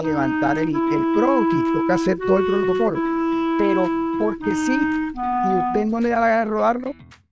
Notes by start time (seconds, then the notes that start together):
0.00 D#4
0.71 E4
2.17 F#4
2.91 E4
4.38 D#4
5.13 B3